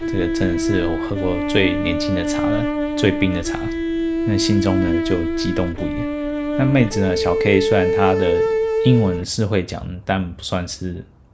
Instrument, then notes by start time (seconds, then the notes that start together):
viola
0.00 E4
1.13 D4
3.44 E4
5.76 D4
6.91 A4